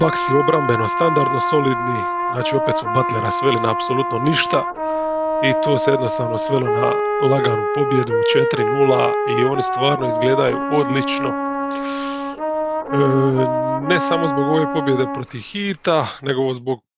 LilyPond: \new Staff \with { instrumentName = "trombone" } { \time 4/4 \tempo 4 = 126 f'1~ | f'4 dis'4 f'2~ | f'2 dis'2~ | dis'2 gis'2~ |
gis'4 ais'4 gis'2 | fis'4 dis'4 cis'2~ | cis'2 dis'4 cis'4 | dis'4 cis'2. | }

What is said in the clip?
Baksi obrambeno, standardno solidni, znači opet su Butlera sveli na apsolutno ništa i to se jednostavno svelo na laganu pobjedu u 4-0 i oni stvarno izgledaju odlično. E, ne samo zbog ove pobjede protiv Hita, nego zbog